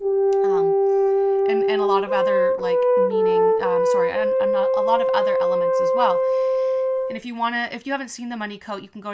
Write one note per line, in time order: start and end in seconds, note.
0.00 2.06 G4
2.06 2.58 C5
2.59 3.09 B4
3.09 3.60 A4
3.60 4.12 B4
4.12 7.23 C5